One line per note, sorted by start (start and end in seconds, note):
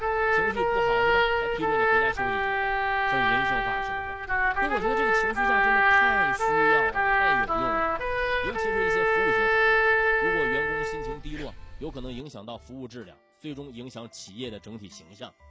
0.00 0.53 A4
0.55 1.60 A#4
1.60 2.13 A4
2.16 4.27 G4
4.27 4.54 F#4
4.55 4.68 G4
4.68 4.80 G#4
4.80 5.33 A4
5.35 6.39 G4
6.39 6.92 A4
6.93 7.46 G4
7.47 7.99 E4
7.99 8.52 B4
8.53 11.19 A4